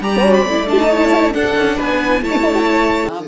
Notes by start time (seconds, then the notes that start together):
0.00 G3 G4 D5 A#5
0.22 F#4
0.33 B5
0.45 A3 E4
0.66 D4 A5
0.88 E4 C#5
1.33 D4 A4 F#5
1.55 C#4
1.76 B3 B4 G#5
2.21 A3 E4 C#5 A5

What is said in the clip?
pues. Todo, Se ¿qué iban a hacer ahí? Porque no hay chacra. ¿Qué iban a hacer? Ah,